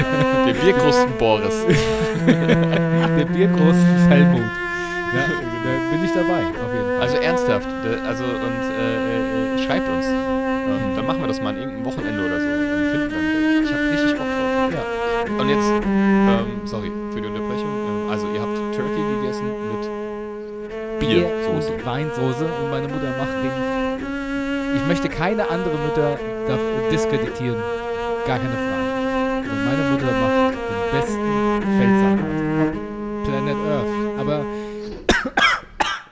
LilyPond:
\new Staff \with { instrumentName = "cello" } { \time 4/4 \tempo 4 = 55 c'8 b8 a4 e4 f4 | f'4 e'4 b4 c'4~ | c'2. d'4 | dis'8 d'8 c'8 ais8 gis8 g8 gis4~ |
gis2. a4 | ais4 c'4 cis'4 ais4 | a4 ais4 c'4 cis'8 c'8 | ais8 gis8 g8 dis8 gis2 | }